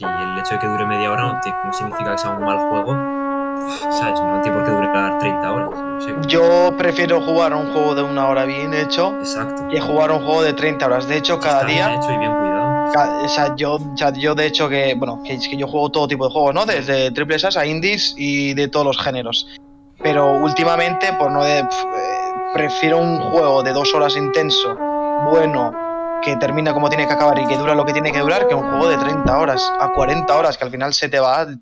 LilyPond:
\new Staff \with { instrumentName = "trombone" } { \time 4/4 \tempo 4 = 63 fis'2 e'8 d'8 cis'4 | d'2 cis'2~ | cis'1~ | cis'16 d'2 cis'4.~ cis'16~ |
cis'1~ | cis'4 fis'2.~ | fis'4 g'4 d'4 e'4 | d'4. cis'16 b16 cis'4 fis'4 | }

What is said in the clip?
Y el hecho de que dure media hora Mm. no, te- no significa que sea un mal juego, ¿sabes? No tiene por qué durar 30 horas. yo sé, prefiero jugar a un juego de una hora bien hecho Exacto. que jugar a un juego de 30 horas. De hecho, cada está bien día hecho y bien cuidado. O sea, yo, o sea, yo de hecho que, bueno, que es que yo juego todo tipo de juegos, ¿no? Desde triple A a indies y de todos los géneros. Pero últimamente, por no de, eh, prefiero un juego de dos horas intenso, bueno, que termina como tiene que acabar y que dura lo que tiene que durar, que un juego de 30 horas a 40 horas, que al final se te va el